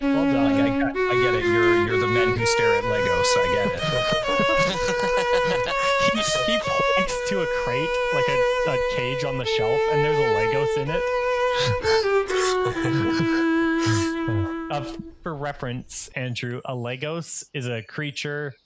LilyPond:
\new Staff \with { instrumentName = "violin" } { \time 4/4 \tempo 4 = 127 cis'2 fis'4 f'4 | fis'4 ais'4 b'2 | dis''4 cis''4 b'2 | cis''4 dis''4 cis''4 b'4~ |
b'1 | a'2. b'4~ | b'4 a'8 g'8 fis'4 e'4~ | e'1 | }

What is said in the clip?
Well done. Like I, I get it. You're you're the men who stare at Legos. I get it. he, he points to a crate, like a, a cage on the shelf, and there's a Legos in it. uh, for reference, Andrew, a Legos is a creature.